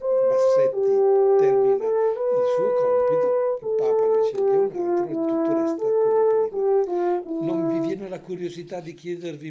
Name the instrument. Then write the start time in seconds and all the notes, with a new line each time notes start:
horn
0.00 C5
0.72 G4
1.79 A4
2.16 B4
3.62 A4
4.33 G4
4.73 F4
5.07 E4
5.78 A4
6.52 G4
6.86 F4
7.25 E4